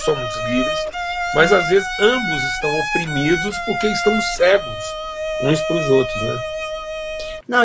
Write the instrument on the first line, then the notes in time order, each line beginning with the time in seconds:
violin
0.00 D#5
0.92 F5
1.75 F#5
2.61 G#5
3.06 F#5
3.50 F5
4.39 D#5